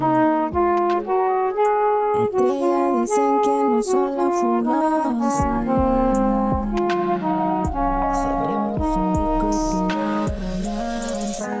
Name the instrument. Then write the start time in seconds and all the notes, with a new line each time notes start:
saxophone
0.00 D#4
0.51 F4
1.04 F#4
1.53 G#4
2.30 F#4
2.56 F4
3.06 G#4
3.83 F#4
4.13 F4
4.62 D#4
5.15 C#4
5.63 C4
6.67 F4
7.18 D#4
7.69 C#4
8.75 D#4